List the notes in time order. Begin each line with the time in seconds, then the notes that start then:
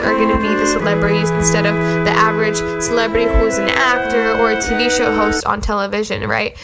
0.00 A3 C4 E4
0.07 C5
0.41 D4 F#4
0.78 E3 E4 G#4 B4
3.09 C4 A4 E5
3.48 B4
3.87 B3 C5 F#5
4.03 A3
4.63 B3 D#4 B4
5.03 A4